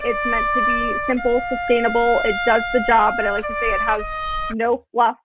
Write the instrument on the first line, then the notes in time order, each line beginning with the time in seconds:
oboe
0.00 D5
1.16 F5
3.42 D5
3.97 D#5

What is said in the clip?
It's meant to be simple, sustainable. It does the job, but I like to say it has no fluff.